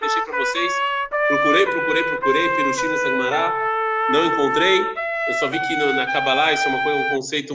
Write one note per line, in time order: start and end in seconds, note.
0.01 0.28 A4
0.32 0.54 B4
0.54 1.09 C#5
1.11 1.65 D5
1.65 2.20 B4
2.21 2.76 C5
2.76 3.31 B4
3.31 4.95 A4
4.95 5.50 E5
5.51 6.06 F#5
6.07 7.17 G5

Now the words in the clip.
deixei para vocês, procurei, procurei, procurei, Pirushina Sagmará, não encontrei. Eu só vi que no, na Kabbalah isso é uma coisa, um conceito